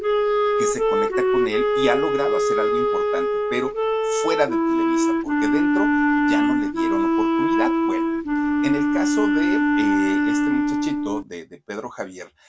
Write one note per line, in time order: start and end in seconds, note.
0.00 0.75 G#4
0.76 1.09 A4
1.09 1.47 F#4
1.49 3.74 G#4
3.74 4.48 A4
4.48 5.23 E4
5.25 6.73 D4
6.73 8.23 E4
8.24 11.23 D4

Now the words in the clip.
que se conecta con él y ha logrado hacer algo importante, pero fuera de Televisa, porque dentro ya no le dieron oportunidad. Bueno, en el caso de eh, este muchachito, de, Pedro Javier,